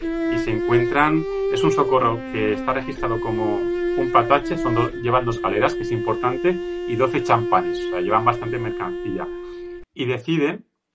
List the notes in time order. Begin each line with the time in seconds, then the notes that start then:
0.01 E4
0.47 F4
1.03 G4
1.98 C4
2.97 F4
4.41 E4
4.91 F4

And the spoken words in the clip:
y se encuentran, es un socorro que está registrado como un patache, son dos, llevan dos galeras, que es importante, y 12 champanes, o sea, llevan bastante mercancía. Y deciden